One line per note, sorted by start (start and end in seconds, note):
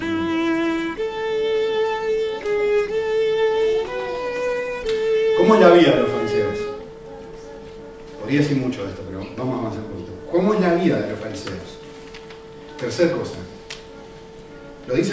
0.00 0.95 E4
0.97 2.42 A4
2.42 2.89 G#4
2.89 3.85 A4
3.86 4.83 B4
4.83 5.80 A4
5.81 6.77 G#4
6.77 15.00 A4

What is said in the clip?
de mí? ¿Cómo es la vida de los fariseos? Podría decir mucho de esto, pero vamos a avanzar un poquito. ¿Cómo es la vida de los fariseos? Tercer cosa. Lo dice